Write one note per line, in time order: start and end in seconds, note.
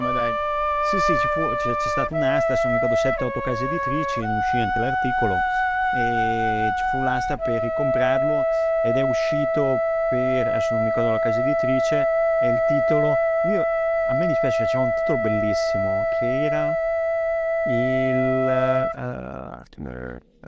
0.00 2.10 D5
2.11 3.17 E5
3.17 4.21 C#5
4.21 7.37 F#5
7.37 18.95 E5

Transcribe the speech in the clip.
ma dai. Sì, sì, ci fu, c'è, c'è stata un'asta, se non mi ricordo 7-8 case editrici, ne uscì anche l'articolo, e ci fu l'asta per ricomprarlo ed è uscito per, adesso non mi ricordo la casa editrice, e il titolo, lui, a me dispiace, c'era un titolo bellissimo che era il... Uh,